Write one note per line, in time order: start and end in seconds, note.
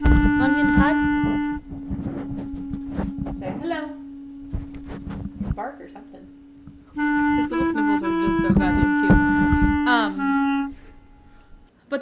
0.00 1.58 D4
1.58 6.94 C#4
6.95 7.48 D4
7.50 7.73 E4
7.73 8.00 D4
8.01 8.54 E4
8.56 10.14 D4
10.14 10.68 C#4